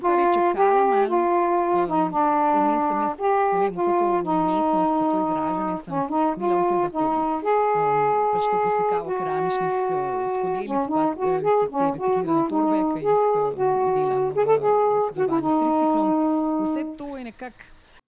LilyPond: \new Staff \with { instrumentName = "saxophone" } { \time 4/4 \tempo 4 = 113 f'4 g'4 f'4. dis'8 | d'2 g'4 f'4 | dis'2. cis'8 dis'8 | f'4 dis'4 gis'2~ |
gis'4 fis'2. | cis'8 dis'8 fis'8 gis'8 cis'8 fis'8 e'8 dis'8~ | dis'8 gis'4 fis'4. gis'16 a'16 gis'8~ | gis'8 fis'16 e'16 dis'2. | }